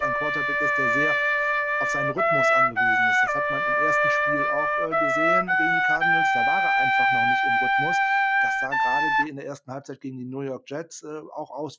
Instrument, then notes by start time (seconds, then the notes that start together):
trumpet
0.00 D5
2.17 E5
2.75 F#5
3.26 D5
4.90 E5
5.46 F#5
6.00 G5
8.70 A5